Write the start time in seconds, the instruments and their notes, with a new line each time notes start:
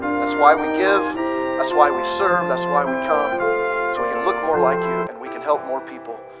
0.00 tuba D4, trombone F4, horn A#4, trumpet F5
0.57 tuba D#4, trombone D#4, trumpet G5
0.85 trombone F4, trumpet G#5
1.13 tuba E4, trombone G4, horn C5, trumpet A#5
1.69 tuba F4, trombone F4, trumpet A5
2.28 tuba F3
2.81 tuba C4, trombone E4, trumpet G5
3.08 tuba A#3
3.38 tuba A3, trombone F4, trumpet F5
3.95 tuba A#3, trumpet D5
4.26 horn A#4
4.52 tuba F3, horn A4, trumpet C5
4.81 trombone E4